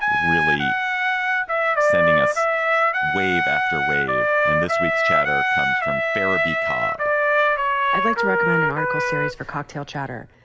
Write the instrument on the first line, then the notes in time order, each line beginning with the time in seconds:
trumpet
0.00 G#5
0.59 F#5
1.48 E5
1.75 D5
2.35 E5
2.93 F#5
4.07 D5
4.68 E5
5.25 F#5
5.81 E5
6.98 D5
7.57 C#5
8.16 A#4
8.76 B4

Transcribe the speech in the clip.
Really sending us wave after wave. And this week's chatter comes from Pherabe Kolb. I'd like to recommend an article series for Cocktail Chatter.